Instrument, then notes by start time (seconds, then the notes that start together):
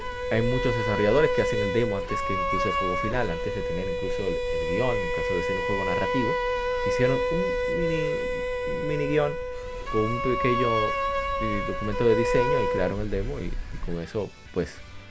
viola
0.00 B4
2.08 C#5
3.13 B4
9.85 C#5
11.92 B4